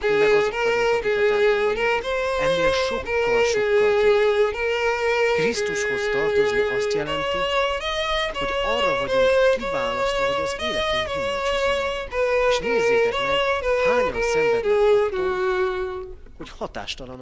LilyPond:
\new Staff \with { instrumentName = "violin" } { \time 4/4 \tempo 4 = 119 gis'4 ais'4 gis'4. ais'8 | c''2 ais'4 gis'4~ | gis'4 ais'2 gis'4~ | gis'2 cis''4. dis''8~ |
dis''8 cis''4. c''4 cis''4~ | cis''4 dis''4 cis''2 | b'4 ais'4 cis''4 b'4 | ais'4 gis'4 fis'2 | }